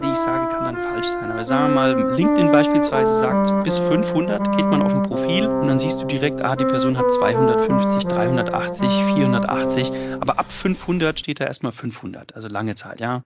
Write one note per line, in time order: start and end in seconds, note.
0.00 0.72 E4
0.72 1.45 F4
1.46 2.19 C4
2.19 2.91 D4
2.91 3.28 A3
3.28 3.65 G3
3.65 4.37 F3
4.37 5.09 G3
5.09 6.55 C3
6.55 6.91 C4
6.95 7.31 B3
7.31 7.67 A3
7.67 8.02 G3
8.02 8.75 F3
8.78 9.48 G3
9.48 10.21 C3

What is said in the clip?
die ich sage, kann dann falsch sein. Aber sagen wir mal, LinkedIn beispielsweise sagt, bis 500 geht man auf ein Profil und dann siehst du direkt, ah, die Person hat 250, 380, 480, aber ab 500 steht da erstmal 500, also lange Zeit, ja.